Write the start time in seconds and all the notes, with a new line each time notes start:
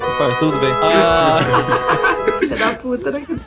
0.00 B3 F#4 B4 D#5
0.49 G#3 G#4 E5
0.95 A#3 F#4 C#5 F#5
1.23 E5
1.44 B3 B4 D#5
1.91 A#3 G#4
2.16 G#3 E5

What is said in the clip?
Opa, tudo bem. Ah, Filha da puta, né?